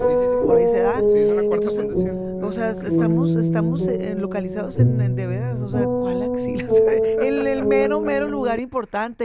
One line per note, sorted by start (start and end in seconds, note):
0.00 0.46 B3
0.48 0.95 A#3
0.95 1.90 G#3
1.95 2.87 F#3
2.87 3.78 E3
3.78 4.74 F#3
4.77 5.73 B2
5.73 6.68 B3
6.68 7.60 A3
7.60 8.55 G#3